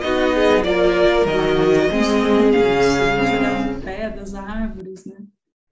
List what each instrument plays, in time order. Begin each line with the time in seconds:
0.00 cello B3, viola D#4, violin F#4 D#5
0.34 violin G#4
0.63 cello A#3, viola F4, violin A#4 D5
1.26 cello D#3, viola F#4, violin D#5
1.89 cello G#3, viola C4, violin G#4
2.51 cello C#3, viola C#4, violin F5
3.17 viola C4